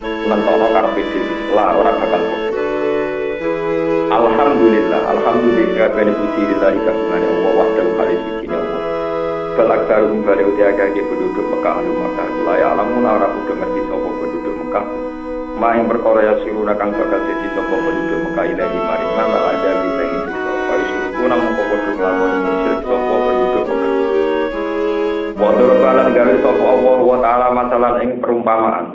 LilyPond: <<
  \new Staff \with { instrumentName = "clarinet" } { \time 4/4 \tempo 4 = 71 cis''4 d''4 cis''4 b'4~ | b'4 cis''4 d''4 e''4 | cis''2 e''2 | fis''1~ |
fis''1 | gis''2 e''2 | fis''4 gis''4 fis''8 e''8 dis''4 | cis''2 dis''4 b'4 | }
  \new Staff \with { instrumentName = "viola" } { \time 4/4 a'4 b'4 a'2 | gis'4 a'2 b'4 | a'2 b'2~ | b'1~ |
b'1~ | b'2 cis''2 | b'2 cis''4 fis'4 | g'4 gis'4 ais'4 gis'4 | }
  \new Staff \with { instrumentName = "clarinet" } { \time 4/4 e'2. fis'4 | e'2 fis'4 e'4~ | e'2 gis'2 | dis'1~ |
dis'1 | e'2 a'4. gis'8 | fis'4 e'8 dis'8 cis'4 b4 | cis'8 dis'8 e'4 dis'2 | }
  \new Staff \with { instrumentName = "bassoon" } { \time 4/4 a4 gis4 a4 d4 | e4 a4 gis8 fis8 gis4 | a2 e2 | b1~ |
b1 | e'4 e4 a8 b8 cis'4 | dis'4 e'4 ais4 b4 | ais4 gis4 g4 gis4 | }
>>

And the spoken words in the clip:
nentono karepe dhewe. La ora bakal padha Alhamdulillah, alhamdulillah sekabehane puji lillahi kagungane Allah wahdahu khalis siji Allah. Bal aksarum bale utiaga ke penduduk Mekah lu Mekah kula ya alamun ora padha ngerti sapa penduduk Mekah. Maing perkara ya siruna kang bakal dadi sapa penduduk Mekah ilahi maring man ada bisa ing siksa. Payu siriku namung padha nglakoni musyrik sapa penduduk Mekah. Wa dorobalan gawe sapa Allah wa taala masalah ing perumpamaan.